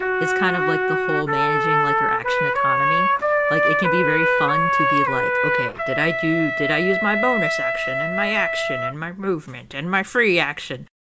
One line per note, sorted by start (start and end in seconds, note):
0.00 1.26 F#4
1.27 2.23 A4
2.23 2.54 B4
2.54 3.18 C#5
3.21 3.84 D5
3.84 4.47 B4
4.47 5.06 C#5
5.06 5.70 B4
5.78 8.94 E5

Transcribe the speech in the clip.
It's kind of like the whole managing like your action economy. Like it can be very fun to be like, okay, did I do did I use my bonus action and my action and my movement and my free action?